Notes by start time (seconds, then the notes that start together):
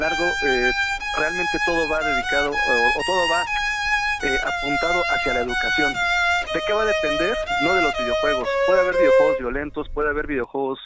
0.00 G5
0.99 G#5
2.00 F5
2.23 F#5
2.52 G#5
2.98 A#5
3.46 G#5
4.19 F#5
4.46 F5
5.48 F#5
5.94 F5
6.46 D#5
7.46 F5
7.94 D#5
8.44 C#5
8.92 C5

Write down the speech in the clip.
largo, eh, realmente todo va dedicado o, o todo va eh, apuntado hacia la educación. ¿De qué va a depender? No de los videojuegos. Puede haber videojuegos violentos, puede haber videojuegos